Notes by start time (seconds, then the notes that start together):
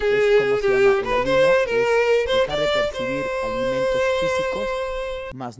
0.00 G#4
0.61 G4
1.04 B4
1.25 C5
1.66 A#4
2.26 C5
2.49 D5
2.93 C5